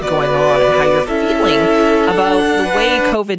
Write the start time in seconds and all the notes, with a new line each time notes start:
0.00 B3 F#4 B4 D5
1.05 C#4 E4 A4 E5
2.10 D4 F#5
2.64 B4